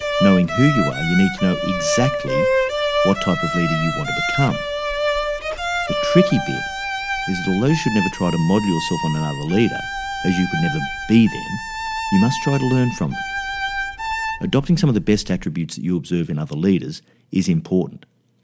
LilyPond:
\new Staff \with { instrumentName = "violin" } { \time 4/4 \tempo 4 = 133 d''4 e''4 fis''4 d''4~ | d''4 c''4 d''4 e''4~ | e''4 f''4 d''2 | dis''16 f''8. d''4 g''2~ |
g''4 a''4 ais''2~ | ais''4 g''2.~ | g''4 a''2.~ | a''4 g''2 a''4 | }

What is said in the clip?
knowing who you are, you need to know exactly what type of leader you want to become. The tricky bit is that although you should never try to model yourself on another leader, as you could never be them, you must try to learn from them. Adopting some of the best attributes that you observe in other leaders is important.